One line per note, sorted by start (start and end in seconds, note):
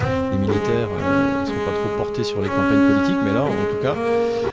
0.00 0.48 C4
0.51 1.00 G#3
1.00 1.47 C#4
1.47 2.46 G#3
2.47 3.46 C#4
3.47 3.94 G#3
3.94 4.44 A#3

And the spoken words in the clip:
les, militaires ne euh, sont pas trop portés sur les campagnes politiques. Mais là, en tout cas,